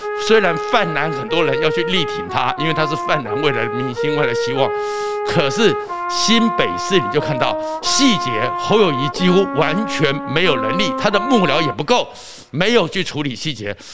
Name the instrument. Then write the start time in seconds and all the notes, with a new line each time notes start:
trombone
0.00 G#4
1.28 A#4
1.94 G#4
2.27 F#4
2.57 F4
3.27 G#4
3.95 A#4
4.56 G#4
5.88 F4
7.16 D#4
7.84 F4
9.17 C#4
10.42 C4
11.11 F4